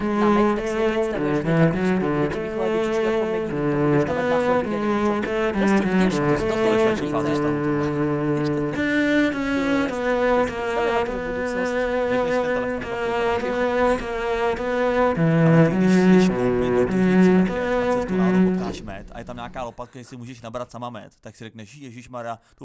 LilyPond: \new Staff \with { instrumentName = "cello" } { \time 4/4 \tempo 4 = 103 gis4 a4 d8 e8 fis8 d8 | a2 d4 b4 | gis4 a8 g8 fis8 d8 a4 | d2. d'4 |
cis'4 b4 ais4 b4~ | b2 ais4 b4 | ais4 b4 e4 fis4 | b,4 fis4 b4 fis4 | }